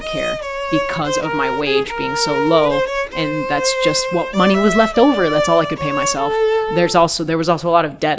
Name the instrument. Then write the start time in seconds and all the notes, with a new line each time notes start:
violin
0.00 D#5
0.41 C#5
1.04 C5
1.22 A#4
1.65 G#4
1.88 A#4
2.70 C5
2.86 C#5
3.11 C5
4.33 D5
4.54 E5
4.94 D5
5.77 C#5
6.17 A4